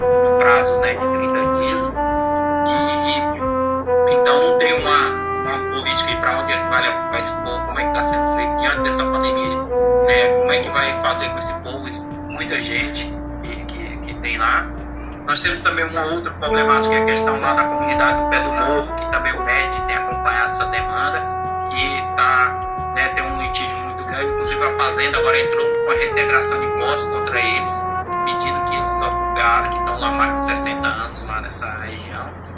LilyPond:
\new Staff \with { instrumentName = "trombone" } { \time 4/4 \tempo 4 = 62 b4 c'4 d'4. c'8 | b4 g'4 e'2 | d'4 c'4 b4 e'4 | d'1~ |
d'4 a4 d'4. e'8 | fis'1~ | fis'4 gis'4 ais'4 gis'4~ | gis'16 fis'8. f'2 cis'4 | }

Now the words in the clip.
no prazo né, de 30 dias e então não tem uma, uma política para onde vai levar esse povo, como é que está sendo feito diante dessa pandemia, né, como é que vai fazer com esse povo, muita gente que, que, que tem lá. Nós temos também uma outra problemática, que é a questão lá da comunidade do Pé do Morro, que também o MED tem acompanhado essa demanda, que tá, né, tem um litígio grande, inclusive a Fazenda agora entrou com a reintegração de impostos contra eles, pedindo que eles área, que estão lá mais de 60 anos lá nessa região.